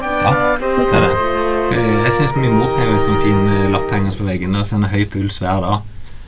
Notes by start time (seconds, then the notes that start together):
0.00 B3 D4 D5 G5
0.30 F5
0.59 C4 G4 C5 D#5
0.89 A#3
1.16 A3 F4
1.75 A#3 A#4 D5
2.33 D#3 G4 D#5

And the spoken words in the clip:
Ja, okay. Det er det. Eh, Jeg syns min mor har en sånn fin eh, lapp hengende på veggen og sender høy puls hver dag.